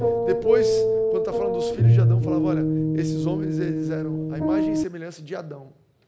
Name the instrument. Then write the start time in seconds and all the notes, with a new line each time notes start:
tuba
0.00 A#3
0.42 A3
1.31 A#3
1.78 A#2
2.20 D#3
4.40 D#4